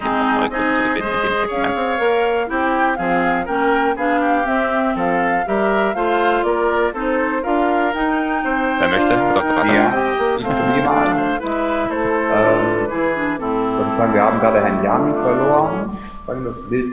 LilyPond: <<
  \new Staff \with { instrumentName = "flute" } { \time 4/4 \tempo 4 = 121 gis'4 dis''2 f''4~ | f''4 g''4 f''4 g''4 | f''4 e''4 f''4 e''4 | f''4 d''4 c''4 f''4 |
g''2 f''4 g''4~ | g''4 f''2 e''4 | c''4 b'2 a'4~ | a'4 g'4 f'4 e'4 | }
  \new Staff \with { instrumentName = "oboe" } { \time 4/4 dis'4 gis'4 c''4 cis''4~ | cis''4 g'4 gis'4 ais'4 | gis'8 g'4. a'4 ais'4 | c''4 ais'4 a'4 ais'4~ |
ais'4 c''4. ais'4. | dis''4 c''4 d''8 c''8 b'4 | a'2 gis'4 e'4~ | e'2~ e'8 d'4 cis'8 | }
  \new Staff \with { instrumentName = "clarinet" } { \time 4/4 c'4 dis'4 gis'2 | ais'4 e'4 c'4 cis'4 | d'4 c'2 g'4 | f'2 dis'4 f'4 |
dis'2 f'4 dis'8 f'8 | g'4 c'4 d'4 e'4~ | e'4 f'4 e'8 d'8 c'4~ | c'4 a2. | }
  \new Staff \with { instrumentName = "bassoon" } { \time 4/4 gis4 c'4 gis4 cis'8 c'8 | ais4 c'4 f4 ais4 | b4 c'4 f4 g4 | a4 ais4 c'4 d'4 |
dis'4 c'4 d'4 dis'8 d'8 | c'8 ais8 a2 gis4 | a4 d4 e4 a,4~ | a,4 cis4 d4 a,4 | }
>>